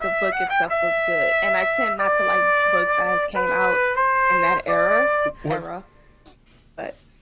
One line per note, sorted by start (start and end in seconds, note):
0.00 0.32 E5
0.32 0.48 F#5
0.49 0.66 G5
0.69 1.98 E5
1.98 3.31 D5
3.34 3.95 B4
3.95 4.62 C5
4.67 5.34 D5